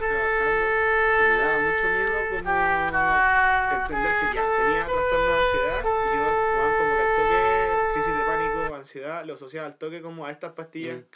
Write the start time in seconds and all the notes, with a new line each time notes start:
0.00 A4
2.45 G4
2.92 F#4
3.91 G#4
4.35 A4
4.87 B4
5.83 A4